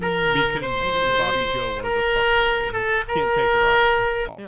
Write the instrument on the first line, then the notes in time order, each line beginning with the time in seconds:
oboe
0.01 A#4
0.61 C5
1.83 A#4
2.72 A4
3.08 A#4